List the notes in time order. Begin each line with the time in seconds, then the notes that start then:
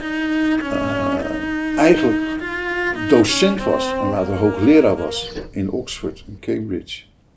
0.00 D#4
0.61 C#4
1.20 D#4
2.40 F4
2.95 D#4
3.28 C#4
3.58 C4
4.17 A#3